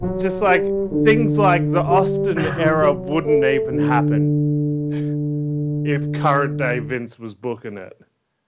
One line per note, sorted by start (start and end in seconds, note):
0.01 0.47 F#3
0.47 0.91 G3
0.91 1.84 D3
1.88 2.34 G3
2.34 2.56 F#3
2.56 2.79 E3
2.79 3.24 F#3
3.24 3.70 A3
3.70 6.95 D3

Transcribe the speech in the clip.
just like things like the Austin era wouldn't even happen if current day Vince was booking it.